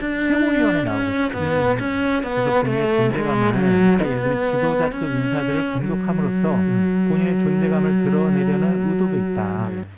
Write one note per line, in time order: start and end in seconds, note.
0.00 0.87 D4
0.87 1.31 C#4
1.33 1.77 B3
1.79 2.23 C#4
2.23 2.65 B3
2.65 3.10 A3
3.16 3.54 G#3
3.54 3.99 F#3
4.02 4.91 B3
4.91 5.81 C#4
5.81 9.83 F#3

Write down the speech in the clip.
최고위원회 나오고 싶어 합니다. 음, 음, 음. 그래서 본인의 존재감을 그러니까 예를 들면 지도자급 인사들을 공격함으로써 음. 본인의 존재감을 드러내려는 의도도 있다. 네.